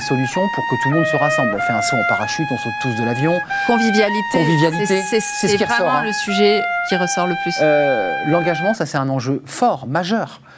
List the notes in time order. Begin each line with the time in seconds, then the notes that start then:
0.00 G#5
0.32 A#5
0.91 D#5
1.57 F5
2.20 G#5
3.48 G5
4.07 A#5
4.71 G#5
6.27 F5
6.89 G5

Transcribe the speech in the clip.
solutions pour que tout le monde se rassemble. On fait un saut en parachute, on saute tous de l'avion. Convivialité. Convivialité. C'est vraiment hein. le sujet qui ressort le plus. Euh, l'engagement, ça c'est un enjeu fort, majeur.